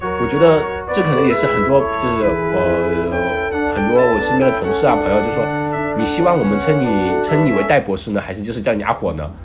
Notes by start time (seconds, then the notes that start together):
0.00 F#3 F#4 A#4 C#5
0.87 B3 B4 D5
1.13 A3
1.29 G#3 E4 E5
1.75 A3 A4 C#5
2.19 E3 G#4 B4
2.62 E4
3.08 C#4 A4 G5
3.51 D4 F#5
3.76 G5
3.94 C#4 E4 A5
4.18 B3 D4
4.40 C#4 E4 G5
4.63 A3 C#4 F#5
4.84 D4
5.31 D3
5.72 D4 E5
5.98 F#5
6.16 C#4
6.41 B3 C#4 C#5
6.62 A#3
6.82 B3 D4 F#4
7.06 A3
7.27 G3 B4 E5
7.49 A3 C#4 A4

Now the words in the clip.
我觉得这可能也是很多就是我、呃很多我身边的同事啊朋友就说。你希望我们称你称你为戴博士呢，还是就是叫你阿火呢？